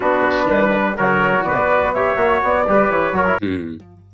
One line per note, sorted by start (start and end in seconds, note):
0.00 0.49 B3
0.00 0.95 D4
0.00 0.48 F#4
0.00 0.96 B4
0.49 0.97 G3
0.49 0.97 B4
0.97 1.43 F#3
0.97 1.96 F#4
0.97 1.45 A#4
0.97 1.43 C#5
1.43 2.15 B3
1.43 1.94 B4
1.43 1.92 D5
1.93 2.17 G4
1.93 2.67 C#5
1.93 2.41 E5
2.16 2.40 A#3
2.16 2.65 F#4
2.42 2.67 B3
2.42 2.90 D5
2.67 2.90 G3
2.67 3.13 G4
2.67 3.16 B4
2.90 3.12 E3
2.90 3.39 C#5
3.12 3.36 F#3
3.12 3.25 F#4
3.12 3.39 A#4
3.26 3.38 E4